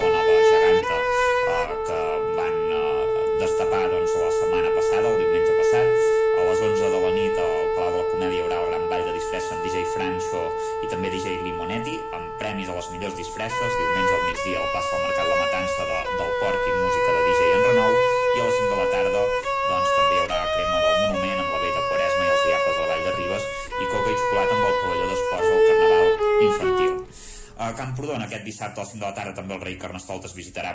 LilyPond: \new Staff \with { instrumentName = "violin" } { \time 4/4 \tempo 4 = 71 a'4 b'4 a'2~ | a'1~ | a'1~ | a'1 |
b'4 cis''2 b'4~ | b'2. cis''4 | dis''4 cis''2. | b'2 a'4 gis'8 fis'8 | }